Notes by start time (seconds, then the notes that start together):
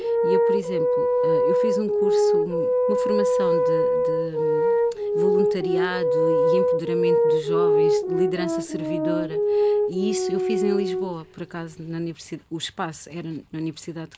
0.00 A#4
0.62 B4
1.84 G#4
2.49 B4
4.32 A#4
4.95 G#4
5.58 F#4
5.90 B4
6.83 A#4
7.43 G#4
8.02 F#4
8.35 E4
8.69 D#4
9.29 G#4
9.91 F#4